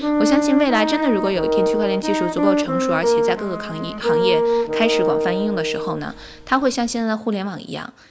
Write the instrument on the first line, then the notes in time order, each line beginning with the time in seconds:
bassoon
0.00 D4
0.67 D#4
1.34 D#3
2.02 D#4
2.35 D4
2.66 C4
3.01 A#3
3.34 G#3
4.02 A#3
4.66 D#3